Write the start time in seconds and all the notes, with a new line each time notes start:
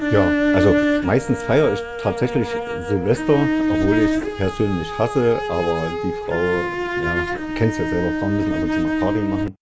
0.00 D4
1.03 A#3
3.16 D#4
4.22 G#4
6.31 F4
7.36 D#4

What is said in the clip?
Ja, also meistens feiere ich tatsächlich Silvester, obwohl ich es persönlich hasse, aber die Frau, ja, kennst ja selber, Frauen müssen ab und zu mal Party machen.